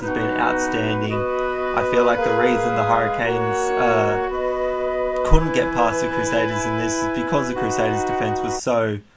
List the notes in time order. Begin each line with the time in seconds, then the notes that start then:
0.00 B2 D#4 F#4 B4
1.07 B3 F#4 B4 D#5
2.15 A#3 G#4 F5
2.71 G#3
3.22 A#3 F#4 C#5 F#5
4.28 B3 B4 D#5
5.37 E3 E4 G#5
6.46 E4
7.52 D#4 F#4 F#5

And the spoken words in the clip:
has been outstanding. I feel like the reason the Hurricanes uh, couldn't get past the Crusaders in this is because the Crusaders' defense was so